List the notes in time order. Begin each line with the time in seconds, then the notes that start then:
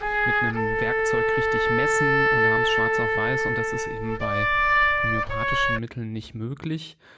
0.00 G#4
0.54 A4
4.20 D5
5.29 C#5